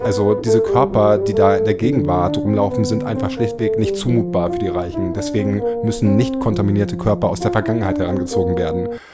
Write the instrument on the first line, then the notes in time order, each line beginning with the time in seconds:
tuba
0.00 B3
0.46 A3
0.67 G3
0.90 F#3
1.14 G3
1.32 A3
1.81 D3
2.24 D4
2.46 C4
2.68 B3
3.14 C4
3.36 A#3
3.58 A3
3.80 G3
4.06 F3
4.47 F4
4.92 E4
5.15 D4
5.37 C4
5.58 A#3
6.03 C4
6.49 F3
7.40 F4
7.61 E4
7.83 D4
8.05 C4
8.30 A#3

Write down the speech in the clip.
Also diese Körper, die da in der Gegenwart rumlaufen, sind einfach schlichtweg nicht zumutbar für die Reichen. Deswegen müssen nicht kontaminierte Körper aus der Vergangenheit herangezogen werden.